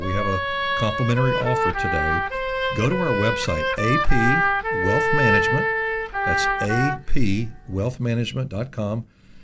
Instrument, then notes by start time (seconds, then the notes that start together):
oboe
0.00 C#5
1.15 B4
1.44 A4
1.73 G4
2.30 C5
2.90 B4
3.47 C5
3.77 D5
4.08 G4
4.63 A4
6.12 G4
6.67 F#4